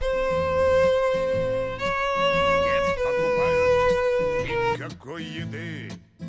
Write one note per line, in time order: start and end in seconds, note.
0.01 1.78 C5
1.78 2.96 C#5
2.96 4.45 B4
4.47 4.76 A#4